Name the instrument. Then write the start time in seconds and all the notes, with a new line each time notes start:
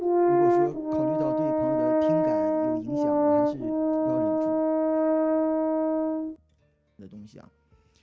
horn
0.00 F4
0.74 D#4
2.86 D4
3.59 D#4